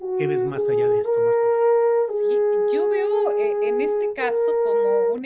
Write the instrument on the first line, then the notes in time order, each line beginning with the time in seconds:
horn
0.00 F#4
0.54 G#4
1.05 A#4
2.08 G#4
4.18 A#4